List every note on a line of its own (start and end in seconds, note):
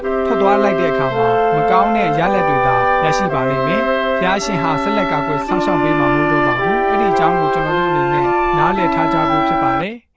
0.00 1.09 C4
0.00 1.09 G4
0.00 2.21 C5
0.00 1.12 E5
1.09 2.18 A3
1.09 2.20 A4
1.09 2.20 F5
2.20 3.29 B3
2.20 5.47 G4
2.20 3.28 D5
2.20 3.29 G5
3.28 4.38 C4
3.28 4.34 C5
3.28 4.38 E5
4.34 5.47 C#4
4.34 5.43 E5
4.34 6.57 A5
5.47 6.56 D4
5.47 6.56 F4
5.47 7.11 D5
6.56 7.65 E4
6.56 7.66 G4
6.56 7.65 G5
7.12 8.21 C5
7.65 8.75 F4
7.65 9.28 A5
8.22 8.74 D5
8.74 9.83 C#4
8.74 9.83 E4
8.74 9.83 E5
9.28 9.83 G5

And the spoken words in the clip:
ထွက်သွားလိုက်တဲ့အခါမှာမကောင်းတဲ့ရလက်တွေသာရရှိပါလိမ့်မယ်။ဖျားရှင်ဟာဆက်လက်ကာကွယ်စောင့်ရှောက်ပေးမှာမဟုတ်တော့ပါဘူး။အဲ့ဒီအကြောင်းကိုကျွန်တော်တို့အနေနဲ့နားလည်ထားကြဖို့ဖြစ်ပါတယ်။